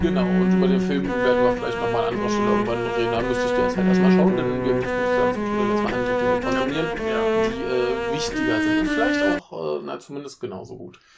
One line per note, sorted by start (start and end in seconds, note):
0.00 1.04 F#3
1.08 1.57 B3
1.57 2.11 A#3
2.14 2.66 G#3
2.66 3.20 A#3
3.20 3.74 B3
3.75 4.28 F#3
4.30 4.83 B2
4.84 5.34 B3
5.34 5.88 G#3
5.91 6.42 B3
6.42 6.69 C4
6.70 6.96 A#3
6.98 7.51 A3
7.51 8.32 A#3
8.32 8.85 D#4
8.85 9.39 D4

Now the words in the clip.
Genau, und über den Film werden wir vielleicht nochmal an anderer Stelle irgendwann reden. Da müsste ich den jetzt halt erstmal schauen, denn wirklich muss dann zwischendurch erstmal andere Dinge konsumieren, Ja. die äh, wichtiger sind. Und vielleicht auch, äh, na, zumindest genauso gut.